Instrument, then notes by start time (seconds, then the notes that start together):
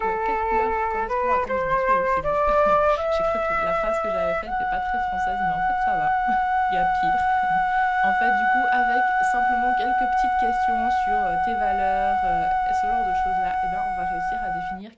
flute
0.00 A4
1.08 B4
1.48 C5
2.23 D5
2.96 E5
4.45 F#5